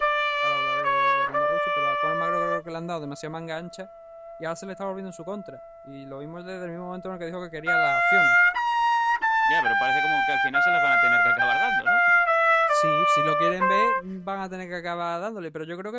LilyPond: \new Staff \with { instrumentName = "trumpet" } { \time 4/4 \tempo 4 = 137 d''2 cis''4 d''4~ | d''2 e''2~ | e''1~ | e''1~ |
e''4. f''2 ais''8~ | ais''4 a''4 g''2 | f''2 g''4 f''4 | e''4 d''2 c''4 | }